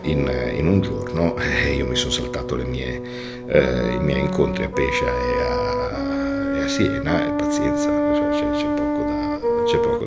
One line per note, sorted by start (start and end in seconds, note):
0.00 3.51 B2
3.51 4.69 F#3
4.72 5.89 B3
5.90 7.05 C#4
7.05 9.40 D4
9.41 9.99 A#3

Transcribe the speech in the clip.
in- in un giorno, eh, io mi sono saltato mie, eh, i miei incontri a Pescia e a, e a Siena e pazienza, cioè, c'è, c'è poco da, c'è poco